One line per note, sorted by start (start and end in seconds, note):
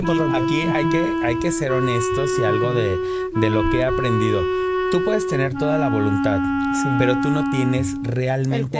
0.02 1.65 E4
1.65 3.30 F#4
3.31 3.84 E4
3.84 5.49 F#4
5.51 8.12 C#4